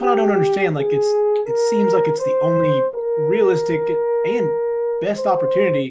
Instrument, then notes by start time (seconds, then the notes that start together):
horn
0.00 G4
0.75 G#4
1.46 A#4
2.19 C5
2.93 A#4
5.15 C5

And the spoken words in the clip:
what I don't understand. Like it's it seems like it's the only realistic and best opportunity